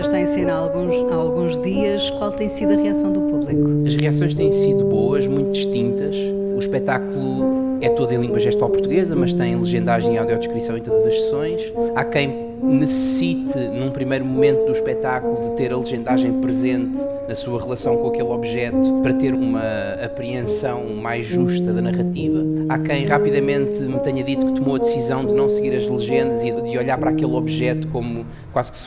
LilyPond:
\new Staff \with { instrumentName = "tuba" } { \time 4/4 \tempo 4 = 69 d'8 cis'8 b4 cis'4 d'4 | d4 g2.~ | g8 c'8 ais8 gis8 g8 f4 ais8~ | ais8 a4 ais4 c'4 cis'8~ |
cis'8 a4 ais4 c'4 cis'8~ | cis'8 ais4 c'4 cis'4 gis8~ | gis8 f4 dis4 gis4 cis'8 | c'8 ais8 gis4 ais4 dis4 | }